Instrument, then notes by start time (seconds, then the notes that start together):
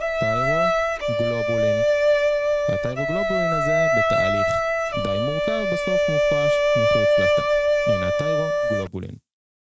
violin
0.00 E5
1.00 D5
2.96 E5
4.91 D5